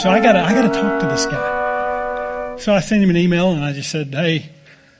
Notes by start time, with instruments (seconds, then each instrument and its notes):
0.00 bassoon A3, clarinet C4, oboe A4, flute F5
0.45 bassoon A#3, clarinet C#4, oboe G4, flute E5
0.69 oboe F#4
1.30 bassoon B3, clarinet B3, flute D5